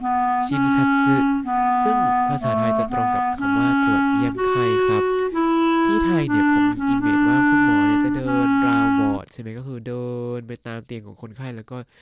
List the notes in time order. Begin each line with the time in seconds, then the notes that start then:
0.00 B3
0.49 C#4
1.43 B3
2.39 A3
2.88 B3
3.37 C#4
4.34 F#4
5.31 E4
6.26 D4
6.75 C#4
6.99 D4
8.23 C#4